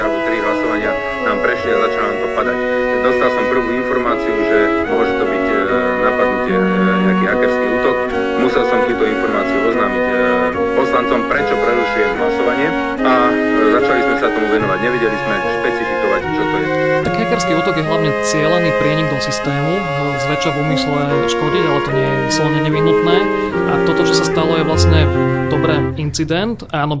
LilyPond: <<
  \new Staff \with { instrumentName = "trumpet" } { \time 4/4 \tempo 4 = 74 e''2. dis''4~ | dis''4 e''4 fis''8 e''8 dis''4 | cis''4 dis''4 fis''4. e''8 | dis''4 cis''4 f''4 fis''4 |
dis''4 f''8 fis''8 gis''2 | fis''4 f''4 dis''2 | f''2 cis''4 dis''4 | c''4 ais'4 gis'4 g'4 | }
  \new Staff \with { instrumentName = "violin" } { \time 4/4 b'4 cis''2 b'4~ | b'4 gis'4 fis'2~ | fis'1~ | fis'2 b'4 ais'4 |
gis'2 cis''4. c''8 | ais'8 c''8 cis''4 c''2 | cis''2 f'4 ais'4 | gis'4 g'4. f'4 e'8 | }
  \new Staff \with { instrumentName = "cello" } { \time 4/4 gis'2 fis'2~ | fis'4 e'4 cis'4 b4 | fis4 b4 cis'8 b8 cis'4 | b4 cis'4 gis'4 cis'4 |
dis'4 cis'8 dis'8 f'2 | fis'4 gis'2.~ | gis'2 ais'4 dis'4~ | dis'4 cis'4 c'2 | }
  \new Staff \with { instrumentName = "tuba" } { \time 4/4 e'8 dis'8 cis'8 b8 ais4 b4~ | b4 cis'4 ais4 b4 | ais4 b4 ais2 | b4 ais4 gis4 ais4 |
c'4 cis'4 cis4 ais4 | dis4 f8 fis8 gis2 | cis'4. c'8 ais8 gis8 g8 dis8 | gis8 g8 f8 e8 f8 f,8 c4 | }
>>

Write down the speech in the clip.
alebo tri hlasovania nám prešli a začalo nám to padať. Dostal som prvú informáciu, že môže to byť e, napadnutie nejaký hackerský útok. Musel som túto informáciu oznámiť poslancom, prečo prerušujem hlasovanie a e, začali sme sa tomu venovať. Nevedeli sme špecifikovať, čo to je. Tak hackerský útok je hlavne cieľený prienik do systému, zväčša v úmysle škodiť, ale to nie je vyslovene nevyhnutné. A toto, čo sa stalo, je vlastne dobré incident, áno,